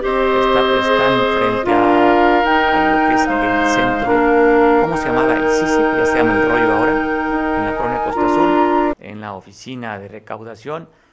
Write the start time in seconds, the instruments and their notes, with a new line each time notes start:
0.00 bassoon C4, clarinet G4, oboe C5, flute D#5
0.84 clarinet G#4
1.62 bassoon D4, clarinet F4, oboe A#4, flute F5
2.43 bassoon D#4, clarinet D#4, flute G5
3.25 bassoon G#3, oboe C5, flute F5
4.04 bassoon A#3, clarinet D4, oboe A#4
4.88 bassoon D#3, clarinet D#4, flute G5
7.30 bassoon D#4
7.73 flute G#5
8.11 bassoon D4, clarinet F4, flute A#5